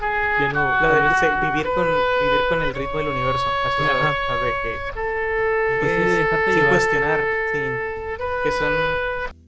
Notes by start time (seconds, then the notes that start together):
0.00 G#4
0.54 F#4
1.64 B4
2.74 C#5
4.95 A4
8.19 B4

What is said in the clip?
de nuevo, La de vez- dice, vivir con vivir con el ritmo del universo. Ajá. la- de que Pues sí, de dejarte sin llevar. cuestionar, sin que son